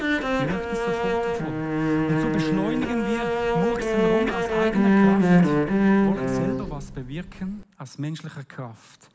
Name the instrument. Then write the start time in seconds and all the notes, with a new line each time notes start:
cello
0.00 D4
0.21 C4
0.50 A#3
1.39 D#3
2.84 A#3
3.80 A3
4.29 A#3
4.49 A3
4.74 G3
5.21 F3
5.43 D3
5.69 G3
6.15 C3